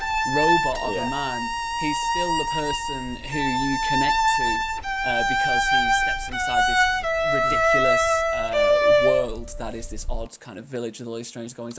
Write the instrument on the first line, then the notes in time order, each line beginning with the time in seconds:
violin
0.00 A5
0.75 A#5
3.31 A5
4.83 G5
6.31 F#5
7.03 E5
8.52 D5